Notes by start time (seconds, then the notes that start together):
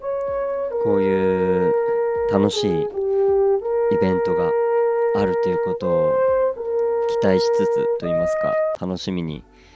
0.00 C#5
0.71 A#4
2.53 G#4
2.93 G4
3.61 A#4
5.80 C5
6.56 A#4
8.02 D#5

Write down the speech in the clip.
こういう楽しいイベントがあるということを期待しつつと言いますか楽しみに